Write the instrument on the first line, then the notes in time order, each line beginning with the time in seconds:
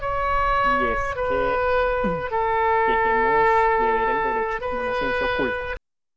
oboe
0.00 C#5
1.15 B4
2.30 A4
4.60 B4